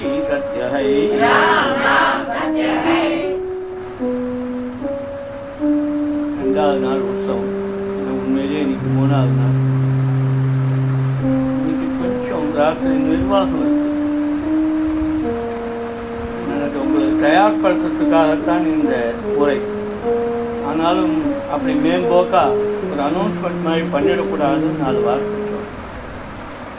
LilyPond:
\new Staff \with { instrumentName = "tuba" } { \time 4/4 \tempo 4 = 75 cis'4 gis4 cis'4 dis'8 e'8 | fis'4 b4 cis'4 d'4 | g2. c4~ | c2 c'4 b4 |
c'4 d'4 dis'4 ais4~ | ais4 dis'4. d'8 dis'8 ais8 | gis4 ais4 dis'8 cis'8 c'8 ais8 | gis8 fis8 f4 g8 dis8 gis4 | }